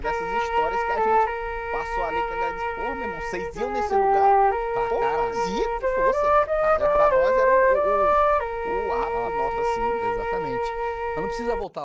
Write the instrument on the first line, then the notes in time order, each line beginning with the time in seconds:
flute
0.03 A#4
0.96 A4
1.26 A#4
3.55 G#4
3.89 G4
4.51 A#4
5.82 C5
6.12 D5
6.46 D#5
6.79 D5
7.11 C5
7.74 D5
8.39 A#4